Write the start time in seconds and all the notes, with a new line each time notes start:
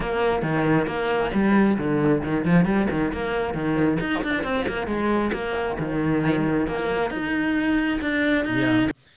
0.00 A#3
0.42 D#3
0.87 A#3
1.33 G3
1.78 D3
2.23 D#3
2.45 F3
2.65 G3
2.90 D#3
3.12 A#3
3.54 D#3
4.00 D#4
4.23 D4
4.43 C4
4.68 A#3
4.86 G#3
5.33 A#3
5.79 D#3
6.67 A#3
7.10 D#4
8.01 D4
8.44 D#4